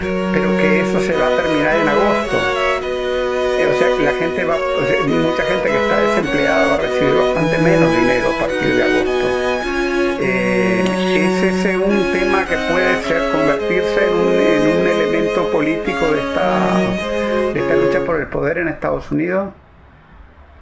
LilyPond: <<
  \new Staff \with { instrumentName = "violin" } { \time 4/4 \tempo 4 = 106 cis''2 dis''4 e''4 | fis''8 e''8 dis''2. | cis''4 dis''4 e''4 fis''4 | dis''4 gis''2 fis''4 |
gis''2 ais''2~ | ais''4 gis''4 fis''4 e''4 | dis''1 | f''8 dis''2~ dis''8 cis''4 | }
  \new Staff \with { instrumentName = "violin" } { \time 4/4 ais'2 b'2 | cis''4 b'2. | cis''4 b'2 cis''4 | b'1 |
dis''4 cis''2.~ | cis''2 dis''4 cis''4 | c''1 | cis''2 c''4 gis'4 | }
  \new Staff \with { instrumentName = "viola" } { \time 4/4 fis'2. gis'4 | fis'1~ | fis'2 gis'4 cis'4 | fis'4 e'2 fis'4~ |
fis'4 f'4 fis'2~ | fis'4 f'4 dis'8 gis'4.~ | gis'1~ | gis'4 ais'4 gis'8 fis'8 f'4 | }
  \new Staff \with { instrumentName = "cello" } { \time 4/4 fis2 b8 ais8 gis4 | ais4 b2. | ais4 b8 ais8 gis4 ais4 | b4 e4 e'4 dis'4 |
b4 cis'4 fis2~ | fis4 cis'4 c'4 cis'4 | gis1 | cis'4 fis4 gis4 cis4 | }
>>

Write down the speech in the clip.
pero que eso se va a terminar en agosto. Eh, o sea, la gente va, mucha gente que está desempleada va a recibir bastante menos dinero a partir de agosto. Eh, ¿Es ese un tema que puede ser convertirse en un, en un elemento político de esta, de esta lucha por el poder en Estados Unidos?